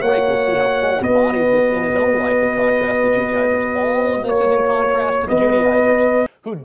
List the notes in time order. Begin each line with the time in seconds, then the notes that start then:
0.00 A#3 F#4 C#5 F#5
1.01 B3 B4 D#5
4.23 A#3 C#5
5.27 B3 B4 D#5